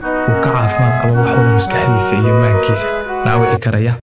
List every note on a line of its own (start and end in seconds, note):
0.00 0.28 B3
0.00 0.28 D#4
0.00 0.55 F#4
0.00 0.83 D#5
0.28 0.56 A#3
0.28 0.56 C#4
0.56 1.14 G#3
0.56 1.11 B3
0.56 1.12 G#4
0.83 1.11 E5
1.11 1.65 A#3
1.11 1.67 C#4
1.11 1.67 F#4
1.11 2.22 F#5
1.65 2.20 F#3
1.65 2.76 F#4
1.65 2.23 A#4
2.21 2.48 B3
2.21 3.32 B4
2.21 2.75 D#5
2.52 2.77 A#3
2.75 3.30 G#3
2.75 3.04 G#4
2.75 3.02 E5
3.04 3.57 F#4
3.04 3.57 F#5
3.30 3.57 A#3
3.30 3.57 C#5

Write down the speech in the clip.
uu ka caafimaad qabo wax walo maskaxdiisa iyo maankiisa dhaawici karaya.